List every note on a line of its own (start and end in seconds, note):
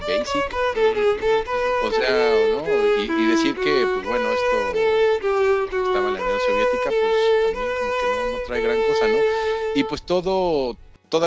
0.00 0.24 D5
0.26 0.49 C#5
0.51 0.75 B4
0.75 0.95 A4
0.95 1.18 G#4
1.21 1.45 A4
1.46 1.90 B4
1.90 2.02 A4
2.05 2.12 G#4
2.12 2.59 A4
2.65 3.08 G#4
3.08 3.55 E4
3.56 4.03 F#4
4.04 4.73 B4
4.73 5.20 A4
5.21 5.68 G4
5.71 6.17 F#4
6.17 6.88 B4
6.88 7.54 A4
7.54 8.48 B4
8.53 9.94 A4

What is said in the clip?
Basic, Mm, o sea, ¿no? Y, y decir que, pues bueno, esto estaba en la Unión Soviética, pues también como que no, no trae gran cosa, ¿no? Y pues todo, toda